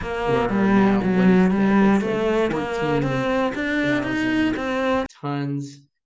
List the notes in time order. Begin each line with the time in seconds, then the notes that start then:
0.01 A#3
0.49 G3
1.03 F#3
1.50 G3
2.01 A3
2.51 A#3
3.02 C4
3.54 D4
4.03 D#4
4.56 C4